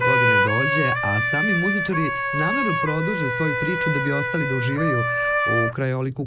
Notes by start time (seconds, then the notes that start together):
0.00 B4
0.47 C#5
0.94 D5
1.91 C#5
2.86 B4
4.76 D5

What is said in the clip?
godine dođe, a sami muzičari namerno produže svoju priču da bi ostali da uživaju u krajoliku